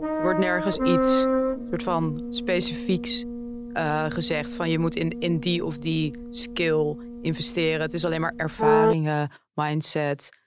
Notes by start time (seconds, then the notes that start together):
0.00 D#4
0.77 C4
1.55 A#3
8.58 A3